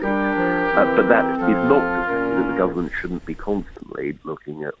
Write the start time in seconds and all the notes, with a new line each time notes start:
0.00 G3 D4 G4 A#4
0.35 F3
0.70 E3 C4
1.37 F3 F4 A4
2.05 A#2 C#4 A#4